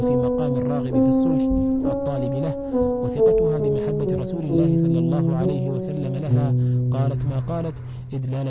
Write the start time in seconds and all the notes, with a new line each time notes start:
0.00 B3
0.92 C4
1.83 C#4
2.72 B3
3.16 A3
3.59 G#3
4.04 F#3
4.49 E3
5.39 F#3
6.28 B2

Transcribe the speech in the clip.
في مقام الراغب في الصلح الطالب له وثقتها بمحبة رسول الله صلى الله عليه وسلم لها قالت ما قالت إدلالا